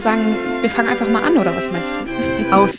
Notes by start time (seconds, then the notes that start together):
0.00 A3 C4 F4 F5
0.69 G3 B3 G4
1.36 C4 E5
1.71 D4 F5
2.06 C3 E4 C5 G5
2.41 B4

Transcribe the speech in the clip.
sagen, wir fangen einfach mal an, oder was meinst du? Auf